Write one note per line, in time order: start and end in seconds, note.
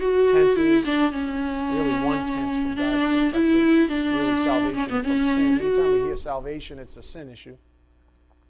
0.00 0.56 F#4
0.56 0.84 E4
0.85 1.11 D4
1.11 2.76 C#4
2.76 3.32 D4
3.34 3.89 E4
3.89 4.73 D4
4.73 4.87 C#4
4.89 5.03 B3
5.03 5.59 C#4
5.59 6.16 F#4